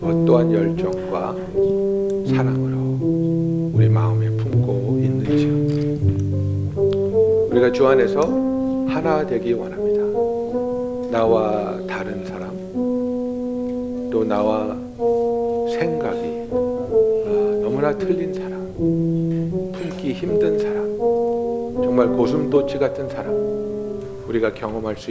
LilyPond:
\new Staff \with { instrumentName = "tuba" } { \time 4/4 \tempo 4 = 80 e4 fis4 g4 c4 | e4 a,4 b,8 c8 d4 | g,4 g8 a8 b8 g8 c'4 | fis4 gis8 ais8 b4 fis4~ |
fis4 b2. | ais2 b8 a8 gis4 | fis4 e4 fis4 gis4 | ais4 b4 cis'4 gis4 | }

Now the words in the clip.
어떠한 열정과 사랑으로 우리 마음에 품고 있는지요. 우리가 주 안에서 하나 되기 원합니다. 나와 다른 사람, 또 나와 생각이 아, 너무나 틀린 사람, 품기 힘든 사람, 정말 고슴도치 같은 사람, 우리가 경험할 수